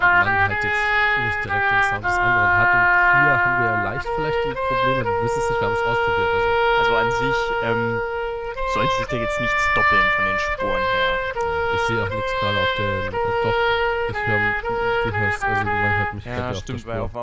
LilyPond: \new Staff \with { instrumentName = "oboe" } { \time 4/4 \tempo 4 = 119 f'8 g'8 gis'2 g'4 | f'1 | ais'4 c''4 ais'2~ | ais'1~ |
ais'4 c''4 d''2~ | d''4 c''4. ais'4. | c''2 ais'2 | gis'4 ais'4 gis'8 g'8 gis'4 | }